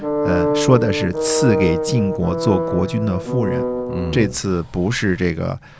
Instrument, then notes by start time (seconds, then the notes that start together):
bassoon
0.00 D3
1.12 D#3
2.20 E3
3.23 B2